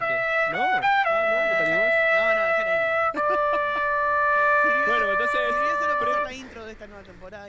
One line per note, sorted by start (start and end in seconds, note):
0.00 0.53 E5
0.53 0.79 F#5
0.81 1.04 G5
1.04 3.15 E5
3.16 6.32 D5